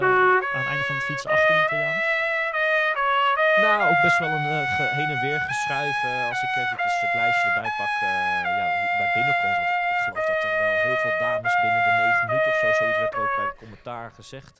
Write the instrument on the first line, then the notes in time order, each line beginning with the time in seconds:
trumpet
0.01 F#4
0.41 C#5
1.26 D#5
1.68 E5
2.52 D#5
2.95 C#5
3.36 D#5
3.79 F5
4.21 F#5
5.48 G#5
6.32 F#5
6.78 F5
7.63 G#5
8.44 F5
10.15 D#5
11.44 F5
12.27 D#5
13.13 C#5